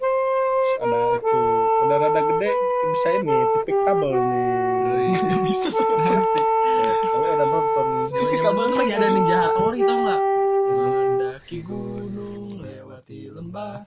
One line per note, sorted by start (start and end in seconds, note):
0.00 0.79 C5
0.79 1.19 A#4
1.21 2.43 A4
2.43 3.23 B4
3.23 3.64 A4
3.64 4.05 G4
4.06 5.68 F#4
5.71 8.10 A4
8.10 8.91 B4
8.92 9.73 A4
9.74 11.36 G4